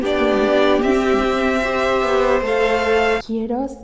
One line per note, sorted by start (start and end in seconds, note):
0.00 0.81 B3
0.00 0.83 D4
0.00 1.60 G4
0.00 0.82 D5
0.81 2.01 C4
0.81 1.62 C4
0.81 2.42 E5
1.61 2.42 G4
1.61 3.21 C5
2.02 2.41 B3
2.41 3.21 A3
2.41 3.21 A4
2.41 3.21 F5